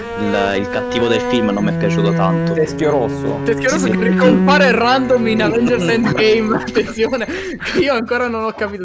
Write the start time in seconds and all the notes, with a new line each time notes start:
0.00 A#3
0.52 B3
1.59 E3
2.67 C#3
3.70 F#3
4.75 B2